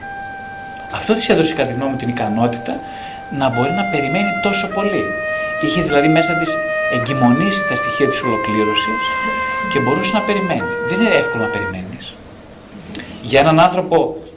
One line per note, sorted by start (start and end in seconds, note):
0.00 3.52 G5
3.52 4.70 F5
4.70 5.88 D#5
5.88 6.46 F5
6.46 7.05 D#5
7.06 8.22 D5
8.22 10.57 C5
10.58 11.76 A#4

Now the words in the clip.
Αυτό της έδωσε κατά τη γνώμη την ικανότητα να μπορεί να περιμένει τόσο πολύ. Είχε δηλαδή μέσα της εγκυμονήσει τα στοιχεία της ολοκλήρωσης και μπορούσε να περιμένει. Δεν είναι εύκολο να περιμένεις. Για έναν άνθρωπο